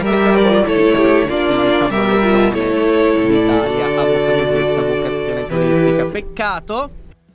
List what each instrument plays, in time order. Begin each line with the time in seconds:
0.00 cello G3, viola G4, violin A#4 E5
0.36 violin D5
0.49 viola F4
0.63 cello A3, viola E4, violin A4 C#5
0.96 violin G4
1.28 cello A#3, viola D4, violin F4 D5
1.89 cello G3, viola G4, violin A#4 E5
2.22 viola F4
2.53 cello A3, viola E4, violin A4 C#5
3.17 cello A2
3.33 violin D5
3.62 cello D3, viola F#4
5.48 cello E3, viola E4, violin G4 B4